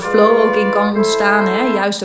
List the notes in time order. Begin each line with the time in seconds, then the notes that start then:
0.00 G#3 F4 B4 D5
0.92 A3 E4 A4 C5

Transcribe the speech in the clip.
flow ook in kan ontstaan. Hè? Juist